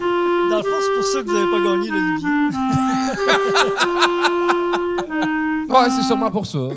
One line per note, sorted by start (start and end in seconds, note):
0.00 0.61 F4
0.61 1.24 G4
1.25 1.87 F4
1.87 2.18 D#4
2.20 2.51 D4
2.51 3.14 C4
3.16 3.79 G4
3.80 5.06 F4
5.06 5.66 D#4
5.66 6.30 C4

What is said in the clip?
Dans le fond, c'est pour ça que vous n'avez pas gagné l'Olivier. Ouais, c'est sûrement pour ça.